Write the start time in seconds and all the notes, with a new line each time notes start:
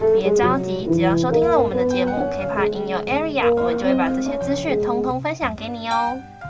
0.00 A3
0.24 G#3
0.41 F#3
0.86 E3
1.30 A#3
1.72 B3
2.17 C#4
2.55 G#3
3.40 A#3
3.83 C4
4.26 C#4
4.68 G#3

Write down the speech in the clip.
别着急，只要收听了我们的节目 K-pop in your area，我们就会把这些资讯通通分享给你哦。